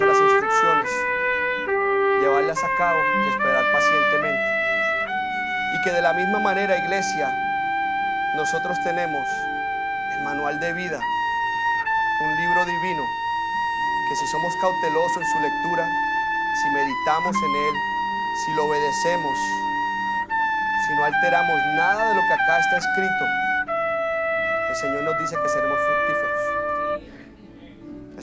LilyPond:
\new Staff \with { instrumentName = "trumpet" } { \time 4/4 \tempo 4 = 71 g'8 a'8 b'4 g'4 c''4 | d''4 e''4 fis''4 g''4~ | g''1~ | g''4 ais''4 a''4 ais''4~ |
ais''2 a''2 | b''8 c'''8 ais''2. | a''4 g''4 a''8 g''8 fis''4 | e''2 d''2 | }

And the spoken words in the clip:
a las instrucciones, llevarlas a cabo y esperar pacientemente. Y que de la misma manera, iglesia, nosotros tenemos el manual de vida, un libro divino, que si somos cautelosos en su lectura, si meditamos en él, si lo obedecemos, si no alteramos nada de lo que acá está escrito, el Señor nos dice que seremos fructíferos. El